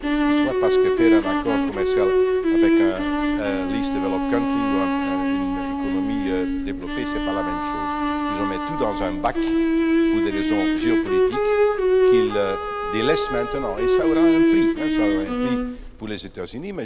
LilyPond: \new Staff \with { instrumentName = "viola" } { \time 4/4 \tempo 4 = 122 d'4 fis'4 e'8 d'8 cis'8 fis'8~ | fis'4 e'4 d'4 cis'4~ | cis'1~ | cis'2 d'2~ |
d'2. e'4~ | e'4 dis'4 e'8 fis'8 gis'4 | fis'4 gis'2. | fis'8 e'4. dis'4 b4 | }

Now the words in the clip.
Pourquoi? Parce que faire un accord commercial avec un least developed country ou une économie euh, développée, ce n'est pas la même chose. Ils ont mis tout dans un bac pour des raisons géopolitiques qu'ils euh, délaissent maintenant. Et ça aura un prix. Hein. ça aura un prix pour les États-Unis, mais